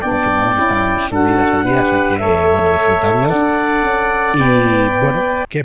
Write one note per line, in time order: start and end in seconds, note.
0.00 0.57 B3
0.00 0.54 D4
0.00 1.09 D5
0.00 1.10 G5
0.54 1.10 C#4
0.54 1.09 E4
1.10 2.19 D4
1.10 1.65 F#4
1.10 1.64 A4
1.10 2.17 F#5
1.64 2.18 G4
1.64 2.19 B4
2.17 3.30 A3
2.17 4.36 A4
2.17 3.28 C#5
2.17 3.27 E5
3.28 3.82 D4
3.28 5.45 D5
3.28 4.37 F#5
3.82 4.37 C#4
4.37 5.45 B3
4.37 5.45 B4
4.37 5.45 G5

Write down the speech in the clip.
ha confirmado que están subidas allí, así que, bueno, disfrutadlas. Y bueno, ¿qué